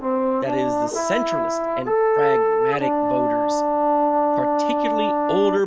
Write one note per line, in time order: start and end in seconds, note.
0.00 0.45 C4
0.45 0.92 D4
0.94 1.85 E4
1.85 2.79 A4
2.79 5.60 D4